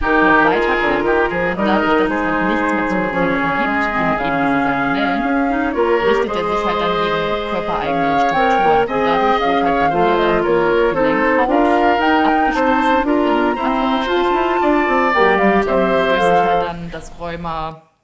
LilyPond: <<
  \new Staff \with { instrumentName = "flute" } { \time 4/4 \tempo 4 = 115 ais'2. dis''4 | c''2 cis''4 dis''4 | f''2. cis''4 | dis''2. f''4 |
g''4 gis''8 g''8 f''4. dis''8 | cis''4 c''4 f''4 g''4 | a''4 ais''2 a''4~ | a''4 g''8 f''8 e''4 f''4 | }
  \new Staff \with { instrumentName = "oboe" } { \time 4/4 g'4 gis'4 g'8 gis'8 ais'4 | gis'1~ | gis'2. ais'4 | c''2. cis''4~ |
cis''4 dis''4. cis''8 c''4 | ais'4 a'4 ais'2 | c''4 ais'4 c''2 | d''2 c''2 | }
  \new Staff \with { instrumentName = "clarinet" } { \time 4/4 dis'4 f'2 dis'4~ | dis'2 cis'4. c'8 | cis'2~ cis'8 dis'8 f'8 g'8 | gis'1 |
ais'4 gis'2 f'4~ | f'4 dis'4 f'4 dis'4~ | dis'4 f'4 c'4 f'4~ | f'4 g'2 a'4 | }
  \new Staff \with { instrumentName = "bassoon" } { \time 4/4 dis4. d8 dis8 f8 g8 dis8 | gis4. fis8 f8 cis8 gis4 | cis2 cis'4 ais4 | gis2. cis'4 |
c'8 ais8 c'4 cis'4 a4 | ais4 c'4 d'4 dis'4 | c'4 d'4 e'4 f'8 e'8 | d'8 c'8 ais8 g8 c'4 f4 | }
>>